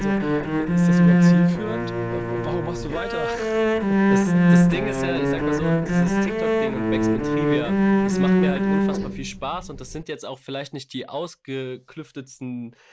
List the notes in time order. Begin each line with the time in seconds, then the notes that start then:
0.00 G3
0.21 D3
0.44 D#3
0.67 F3
1.54 A#2
2.95 A#3
3.38 A3
3.81 G3
4.25 F3
4.72 C3
5.16 C#3
5.40 D3
5.61 E3
5.88 F3
6.07 G3
6.28 A3
6.73 A2
7.19 D3
7.67 G3
8.10 F#3
8.55 G3